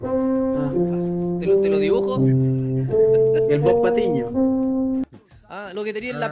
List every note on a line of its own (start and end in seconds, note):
0.02 0.74 C4
0.74 1.44 F3
1.44 2.15 G3
2.15 2.88 C3
2.90 3.61 A3
3.61 4.34 A#3
4.34 5.04 C4